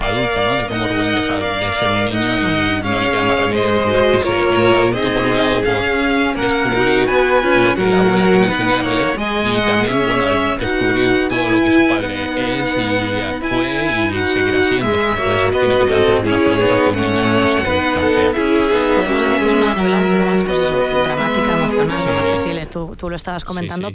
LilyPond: <<
  \new Staff \with { instrumentName = "violin" } { \time 4/4 \tempo 4 = 85 f''4 fis''4 f''4 fis''4 | f''4 dis''4 cis''4 dis''4 | f''4 fis''4 gis''4 fis''4~ | fis''4 gis''8 fis''8 e''4 fis''4 |
gis''4 fis''2 gis''4 | fis''4 e''4 dis''4 cis''4 | fis''2 e''2~ | e''4 dis''4 e''8. gis'16 cis''4 | }
  \new Staff \with { instrumentName = "violin" } { \time 4/4 d''4 dis''4 d''4 dis''4 | cis''4 c''4 ais'4 gis'4~ | gis'4 ais'4 b'4 ais'4 | b'8 cis''8 dis''4 cis''4 b'4~ |
b'1~ | b'4. cis''8 b'8 a'8 gis'4 | cis''4 b'8 a'8 gis'4 fis'8 gis'8 | ais'4 b'2 ais'4 | }
  \new Staff \with { instrumentName = "viola" } { \time 4/4 ais'1 | gis'4. fis'8 f'4 dis'4 | cis'4. fis'4 f'8 fis'4 | dis'4 gis'2 fis'4 |
e'4 dis'2 e'4 | fis'4 gis'8 fis'4. e'8 dis'8 | cis'4 dis'4 e'8 dis'8 cis'4 | fis'2 b4 cis'4 | }
  \new Staff \with { instrumentName = "cello" } { \time 4/4 ais4 dis'4 ais4 dis'4 | cis'4 gis4 ais4 c'4 | cis'4 ais8 dis'8 b8 cis'8 fis4 | b8 ais8 gis4 cis'4 dis'4 |
e'4 b2 e'4 | dis'4 gis8 ais8 b8 c'8 cis'8 b8 | a4 b4 cis'8 b8 ais8 gis8 | fis4 b4 gis4 ais4 | }
>>